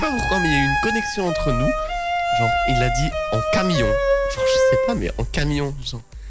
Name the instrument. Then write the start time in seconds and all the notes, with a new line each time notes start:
violin
0.00 G#5
1.26 D#5
1.88 F5
3.11 D#5
3.74 C#5
4.36 C5